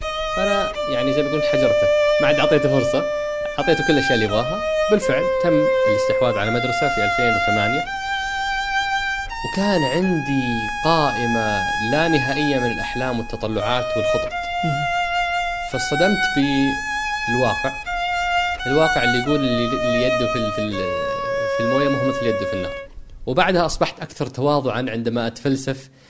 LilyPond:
\new Staff \with { instrumentName = "violin" } { \time 4/4 \tempo 4 = 84 dis''4 d''2.~ | d''4 g''4 dis''4 c''4~ | c''4 f''2 g''4~ | g''4 ais''4 gis''2~ |
gis''2. dis''4 | f''2 fis''4 gis''4~ | gis''4 f''4 fis''4 dis''4~ | dis''4 cis''2. | }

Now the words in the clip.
فأنا يعني زي ما يقول حجرته. ما عاد أعطيته فرصة. أعطيته كل الأشياء اللي يبغاها. بالفعل تم الاستحواذ على مدرسة في 2008 وكان عندي قائمة لا نهائية من الأحلام والتطلعات والخطط. فاصطدمت بالواقع. الواقع اللي يقول اللي, يده في في ال- في المويه مو مثل يده في النار. وبعدها أصبحت أكثر تواضعا عندما أتفلسف